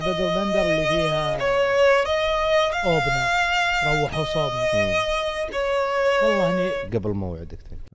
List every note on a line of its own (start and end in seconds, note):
0.00 1.36 D#5
1.39 2.05 C#5
2.05 2.72 D#5
2.72 4.08 F5
4.12 5.48 D#5
5.52 6.88 C#5